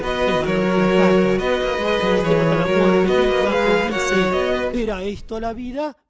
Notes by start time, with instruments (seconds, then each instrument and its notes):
0.00 cello B3, viola F#4, violin B4 D#5
0.44 cello F#3, violin A#4 C#5
1.38 cello B3, violin B4 D#5
1.62 cello A#3
1.77 cello G#3, viola G#4
2.01 cello F#3
2.22 cello E3, violin C#5
2.63 cello F#3, viola F#4, violin A#4
3.07 cello B3, violin B4 D#5
3.28 cello A#3
3.46 cello G#3, viola G#4, violin F5
3.90 cello A#3, viola F#4, violin C#5 F#5
4.13 cello F#3
4.31 cello B3, violin D#5
4.54 violin B4